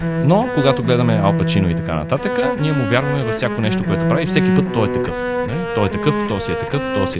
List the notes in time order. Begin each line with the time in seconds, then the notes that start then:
0.00 E3
0.43 B3
0.82 E3
2.17 B3
2.58 C#4
2.99 B3
3.20 A3
3.41 G#3
3.62 F#3
3.84 E3
4.25 F#3
4.66 B2
5.07 B3
5.49 A#3
5.90 G#3
6.30 A#3
6.71 C4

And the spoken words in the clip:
Но, когато гледаме Ал Пачино и така нататък, ние му вярваме във всяко нещо, което прави и всеки път той е такъв. Нали? Той е такъв, той си е такъв, той си